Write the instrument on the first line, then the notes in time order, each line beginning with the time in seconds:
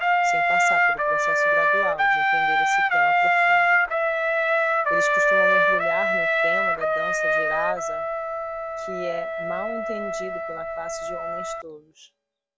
trumpet
0.00 F5
0.97 D5
1.98 G5
2.90 F5
3.89 E5
4.85 D5
5.79 E5
6.80 D#5
7.75 E5